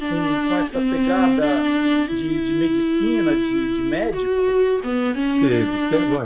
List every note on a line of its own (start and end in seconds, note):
0.00 0.68 D4
0.73 1.41 C4
1.41 2.07 D4
2.07 4.12 E4
4.12 4.81 F#4
4.83 5.14 B3
5.14 5.49 C#4
5.50 6.18 D4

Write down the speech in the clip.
com, com essa pegada de, de medicina, de, de médico? Teve. teve.